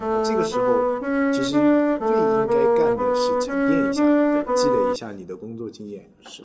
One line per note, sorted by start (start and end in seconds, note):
0.00 0.48 A3
0.51 1.01 B3
1.01 1.50 C#4
1.51 1.99 D4
1.99 2.47 A3
2.47 2.96 A#3
2.96 3.46 B3
3.46 3.95 C#4
3.95 4.44 D4
4.45 4.95 B3